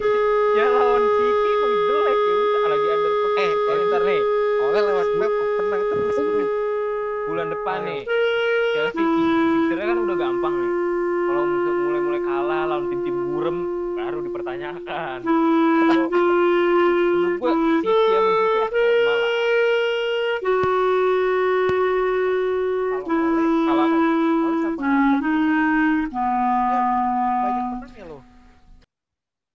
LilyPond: \new Staff \with { instrumentName = "clarinet" } { \time 4/4 \tempo 4 = 69 gis'1~ | gis'1~ | gis'4~ gis'16 ais'4 e'4 f'8.~ | f'1~ |
f'4. e'4 f'4. | e'8 a'4 ais'2 fis'8~ | fis'2~ fis'8 e'4.~ | e'8 cis'8 dis'4 b2 | }